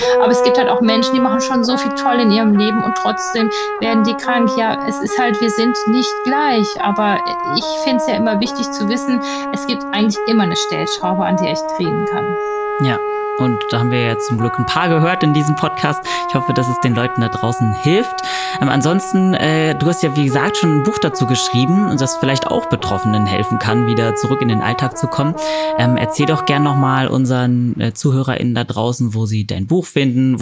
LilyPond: \new Staff \with { instrumentName = "trombone" } { \time 4/4 \tempo 4 = 71 b4 c'4 cis'4 fis'4 | gis'8 cis'8 c'8 cis'8 gis'2 | f'4 dis'4 cis'2 | gis'4 dis'4 gis'2~ |
gis'4 fis'2 f'4 | fis'1 | gis'4 fis'4 e'4 fis'4 | gis'4 fis'8 e'8 dis'4 fis'4 | }